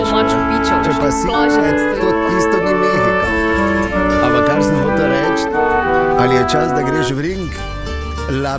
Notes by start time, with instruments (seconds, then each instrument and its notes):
0.00 bassoon A2, clarinet C#4, oboe E4, flute A4
0.65 bassoon A3
1.31 bassoon D3, clarinet D4, oboe F#4
1.62 oboe G#4, flute B4
1.94 bassoon A3, clarinet E4, oboe A4, flute C#5
2.60 bassoon D3, clarinet F#4, flute D5
2.91 bassoon F#3
3.24 bassoon A3, clarinet E4, flute C#5
3.55 bassoon G3
3.90 bassoon F#3, clarinet D4, flute D5
4.23 bassoon D3
4.53 bassoon G3, flute B4
4.85 clarinet E4, oboe G4
5.20 bassoon C#3, flute A4
5.48 bassoon D#3, clarinet B3, oboe F#4
5.81 bassoon E3, flute G4
6.15 oboe E4
6.46 bassoon B2, flute F#4
6.80 oboe D#4